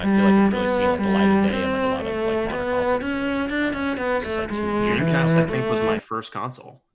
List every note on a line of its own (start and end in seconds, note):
0.02 0.51 G3
0.51 0.98 B3
0.98 1.48 G3
1.52 2.00 C4
2.00 2.50 A3
2.51 3.01 B3
3.01 3.49 C#4
3.49 3.73 D4
3.73 3.97 C#4
3.97 4.22 B3
4.24 4.49 A3
4.49 4.99 G#3
4.99 5.48 E3
5.48 5.98 A3